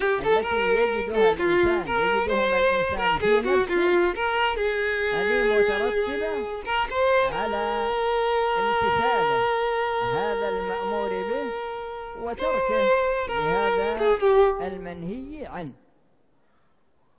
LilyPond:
\new Staff \with { instrumentName = "violin" } { \time 4/4 \tempo 4 = 131 g'8 a'8 ais'4. a'8 f'4 | ais'4 c''4. ais'8 gis'8 fis'8 | f'4 ais'4 gis'2~ | gis'2~ gis'8 ais'8 c''4 |
ais'1~ | ais'1~ | ais'2. c''4~ | c''4 ais'4. gis'8 g'4 | }